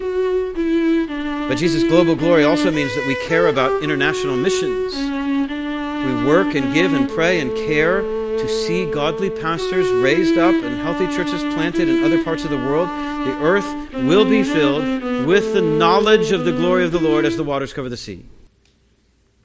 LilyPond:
\new Staff \with { instrumentName = "viola" } { \time 4/4 \tempo 4 = 110 fis'4 e'4 d'4 e'4 | d'4 b'4 a'8 g'8 fis'4~ | fis'4 cis'4 d'2 | cis'4 a2.~ |
a4. fis'4 e'4 d'8~ | d'4. e'4 d'4.~ | d'4. c'4 d'8 c'8 b8 | a2 b4 e'4 | }